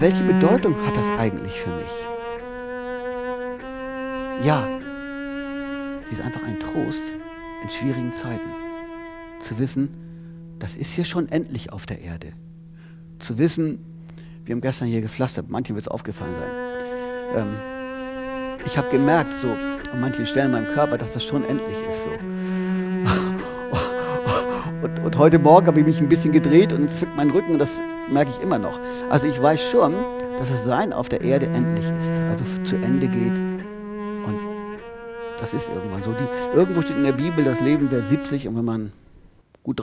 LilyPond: \new Staff \with { instrumentName = "cello" } { \time 4/4 \tempo 4 = 50 fis8 gis8 ais4 b4 c'4 | cis'4 dis'4 e'2 | e1~ | e4. b4 c'4 b8 |
cis'8 d'4 a4 fis4 b8~ | b8 e2 e'4 b8~ | b2 e4 fis4 | gis4 ais4 b8 cis'8 e'8 cis'8 | }